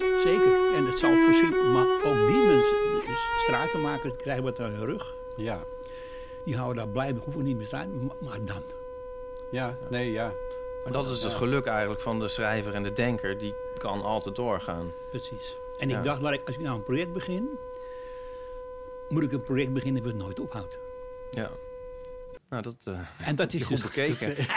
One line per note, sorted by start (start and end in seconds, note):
0.00 1.00 F#4
1.01 1.51 E4
1.51 2.00 F#4
2.00 3.01 G#4
3.06 4.06 A#4
4.06 22.36 B4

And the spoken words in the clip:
zeker. En dat zal voorzien. Maar ook die mensen, dus stratenmakers, krijgen wat aan hun rug. Ja. Die houden daar blij mee, hoeven niet meer straten, maar, maar dan. Ja, nee, ja. Maar dat is het geluk eigenlijk van de schrijver en de denker. Die kan altijd doorgaan. Precies. En ik dacht, als ik nou een project begin... moet ik een project beginnen wat nooit ophoudt. Ja. Nou, dat, uh, en dat is goed bekeken.